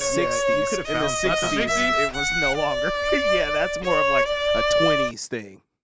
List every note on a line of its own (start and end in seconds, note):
0.00 0.84 C#5
0.84 1.67 D#5
1.67 2.09 E5
2.14 2.54 F#5
2.54 3.82 D5
3.84 4.25 C#5
4.25 5.10 D5